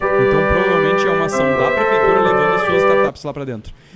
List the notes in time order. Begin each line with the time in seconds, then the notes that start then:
0.00 G3 G4 B4 D5
1.31 C4 C5 E5
1.56 B3
1.76 A3 A4
2.01 G3
2.22 F#3 D5
2.63 G3 G4 B4